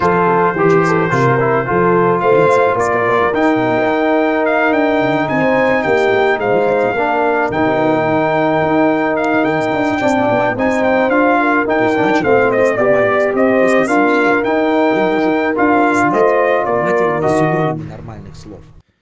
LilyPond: <<
  \new Staff \with { instrumentName = "trumpet" } { \time 4/4 \tempo 4 = 108 c''1 | f''4 d''4 g''2 | f''8 g''4 gis''4 g''4 f''8~ | f''4. g''2~ g''8~ |
g''8 f''8 g''2 gis''8 g''8 | f''4 g''4 f''8 dis''8 d''4 | dis''4 f''4 g''2 | f''4 dis''4 d''4 dis''4 | }
  \new Staff \with { instrumentName = "horn" } { \time 4/4 a'4 g'8 a'8 ais'4 a'4 | c''4 ais'2.~ | ais'4. c''4 g'4 c''8~ | c''8 ais'2.~ ais'8~ |
ais'2 d''4 c''4~ | c''8 ais'4. c''4 d''4 | c''4 ais'2.~ | ais'4 c''4 ais'2 | }
  \new Staff \with { instrumentName = "trombone" } { \time 4/4 f'4 g'4 f'8 e'8 f'4~ | f'2 dis'2~ | dis'1~ | dis'8 d'4 dis'2~ dis'8~ |
dis'2 d'4 dis'4 | f'4 dis'8 d'8 c'4 g'4~ | g'4 f'4 dis'2 | f'2. fis'4 | }
  \new Staff \with { instrumentName = "tuba" } { \time 4/4 f4 e4 c4 f4 | a4 ais4 dis'2~ | dis'8 d'4 c'4 ais4 gis8~ | gis8 ais4 dis2 dis'8~ |
dis'4. d'8 c'8 b8 c'4 | d'4 dis'4 a4 b4 | c'4 d'4 dis'2 | d'4 a4 ais4 dis4 | }
>>